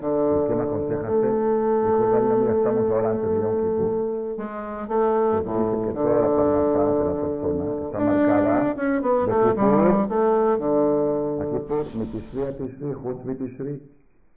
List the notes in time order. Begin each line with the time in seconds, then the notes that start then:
0.00 D3
1.05 A3
4.37 G#3
4.88 A3
5.44 A2
5.93 D3
7.96 D4
8.76 C#4
9.01 B3
9.28 A3
9.55 G3
10.08 A3
10.58 D3